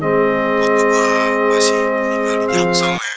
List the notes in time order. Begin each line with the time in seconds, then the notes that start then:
0.00 G#3 C4 G#4 D#5
2.47 F3 F5